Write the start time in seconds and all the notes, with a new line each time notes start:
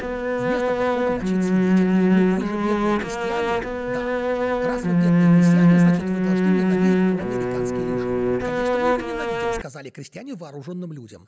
0.00 B3
1.21 F#3
2.41 G#3
3.02 A#3
3.63 B3
4.83 F3
5.99 F#3
7.21 B2
8.40 B3
8.99 A#3